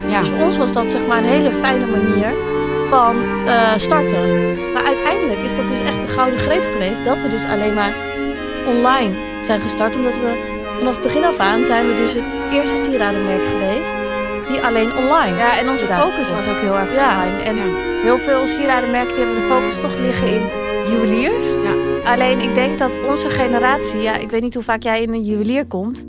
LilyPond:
<<
  \new Staff \with { instrumentName = "violin" } { \time 4/4 \tempo 4 = 79 g'4 a'4 g'4 a'4 | ais'4 c''4 cis''4 dis''4 | c''4 f''2 dis''4 | gis''2 dis''4 f''4 |
fis''4 gis''2 f''4 | fis''4 gis''8 fis''8 f''4 fis''4~ | fis''4 f''4 dis''2 | cis''2 c''2 | }
  \new Staff \with { instrumentName = "violin" } { \time 4/4 d'4 dis'8 d'4 g'8 fis'4 | g'8 ais'8 a'4 ais'2 | gis'1 | c''2~ c''8 ais'8 gis'4 |
ais'4 gis'4 c''4 cis''4~ | cis''4 dis''4 ais'2~ | ais'8 c''8 cis''4. c''16 ais'16 c''4 | gis'4 ais'4 gis'2 | }
  \new Staff \with { instrumentName = "viola" } { \time 4/4 ais4 c'4 ais4 d'4~ | d'4 f'2 dis'4~ | dis'4 cis'2 dis'4~ | dis'2 gis'8 fis'8 f'8 dis'8 |
cis'4 dis'4 gis'2 | ais'4 gis'2 fis'8 f'8 | dis'4 f'4 ais'4 gis'8 fis'8 | f'4 dis'2. | }
  \new Staff \with { instrumentName = "cello" } { \time 4/4 g4. fis8 g8 g,8 d4 | g4 f4 ais4 g4 | gis4 cis4 cis'4 c'4 | gis2. cis'8 c'8 |
ais4 c'4 gis4 cis'4 | c'8 ais8 c'4 d'4 dis'4~ | dis'4 ais8 gis8 fis4 gis4 | cis4 g4 gis2 | }
>>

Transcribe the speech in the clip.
ja. Dus voor ons was dat zeg maar een hele fijne manier van eh, starten. Maar uiteindelijk is dat dus echt een gouden greep geweest. Dat we dus alleen maar online zijn gestart. Omdat we vanaf het begin af aan zijn we dus het eerste sieradenmerk geweest. Die alleen online. Ja, en onze focus was ook heel erg Ja. online. En ja. heel veel sieradenmerken die hebben de focus toch liggen in juweliers. Ja. Alleen ik denk dat onze generatie, ja, ik weet niet hoe vaak jij in een juwelier komt.